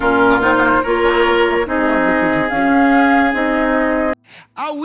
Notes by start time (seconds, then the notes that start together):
0.00 A#2 C#4 F4 A#4
0.40 D#4 C5
0.82 A#3 F4 A#4 C#5
1.65 C4 D#4 G#4 D#5
2.49 C#4 F5
3.32 C4 D#4 D#5